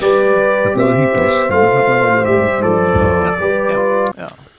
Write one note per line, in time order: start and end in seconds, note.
0.00 0.73 G3
0.00 1.48 G4
0.00 0.75 B4
0.00 0.76 D5
0.73 1.11 C4
0.73 3.39 C5
0.73 1.50 E5
1.14 1.51 B3
1.48 2.26 A3
1.48 2.23 F4
1.48 2.25 F5
2.24 2.63 G3
2.24 2.61 G4
2.24 2.62 E5
2.61 3.38 F3
2.61 3.36 A4
2.61 4.12 D5
3.39 4.12 G3
3.39 3.75 G4
3.39 4.12 B4
3.75 4.12 F4